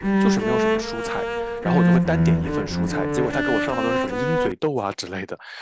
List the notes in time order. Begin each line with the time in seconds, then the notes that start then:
0.02 G3
0.40 A3
0.80 A#3
1.64 F3
2.04 E2
2.47 D3
2.69 F2
2.90 D3
3.30 D4
3.69 C4
4.09 B3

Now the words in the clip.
就是没有什么蔬菜，然后我就会单点一份蔬菜，结果他给我上的都是什么鹰嘴豆啊之类的，